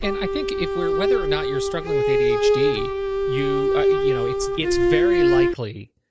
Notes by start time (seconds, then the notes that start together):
0.02 G4
1.85 G#4
2.75 G4
4.63 F4